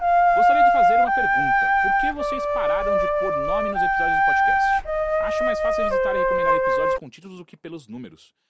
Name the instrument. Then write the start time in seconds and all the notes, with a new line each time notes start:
flute
0.00 F5
1.05 G5
2.17 D5
3.73 G5
4.84 D#5
5.90 C5